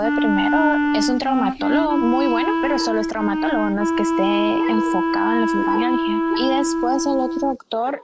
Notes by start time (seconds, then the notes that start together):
0.00 D4
1.21 C4
1.59 D4
1.86 E4
3.13 D#4
3.76 E4